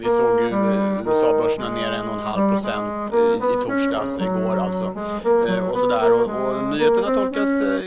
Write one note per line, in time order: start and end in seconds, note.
0.03 0.50 A#3
0.50 1.02 G3
1.04 1.57 D#3
1.57 2.34 G#3
2.34 2.60 G3
2.62 3.10 G#3
3.10 3.36 A#3
3.39 3.65 B3
3.67 3.93 C#4
3.94 4.19 C#3
4.19 4.94 F#3
4.94 5.20 G#3
5.24 5.47 A#3
5.47 5.72 F#3
5.72 5.98 B3
6.00 6.26 A#3
6.26 6.78 G#3
6.78 7.04 A#3
7.04 7.30 C4
7.30 7.81 C#4